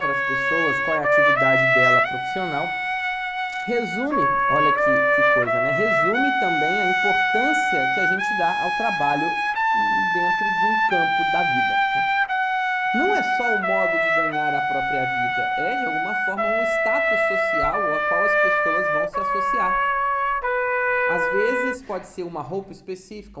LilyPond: \new Staff \with { instrumentName = "trumpet" } { \time 4/4 \tempo 4 = 88 cis''4. d''8 e''4 fis''4~ | fis''2 cis''4 d''4 | e''4 fis''2. | gis''2 a''2 |
g''2 fis''2 | e''4 fis''2. | e''2 d''2 | cis''2 b'2 | }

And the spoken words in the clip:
para as pessoas qual é a atividade dela profissional, resume, olha que, que coisa, né? Resume também a importância que a gente dá ao trabalho dentro de um campo da vida. Né? Não é só o modo de ganhar a própria vida, é de alguma forma um status social a qual as pessoas vão se associar. Às vezes pode ser uma roupa específica,